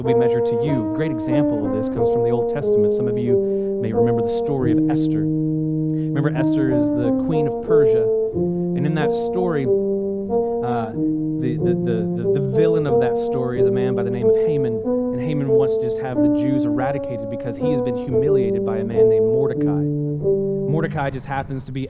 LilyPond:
\new Staff \with { instrumentName = "tuba" } { \time 4/4 \tempo 4 = 92 ais4 dis'4 d'8 c'8 ais4 | gis4 g4 ais4 dis4~ | dis4.~ dis16 dis'8 d'8 c'8 ais8 a16~ | a8. f4 ais4 g4 ais16~ |
ais8. dis4 f4 g8 a8 ais16~ | ais8. g4 a4 b4 a16~ | a8. d'4 cis'4~ cis'16 b8. a16 | g4 a4 d4 g4 | }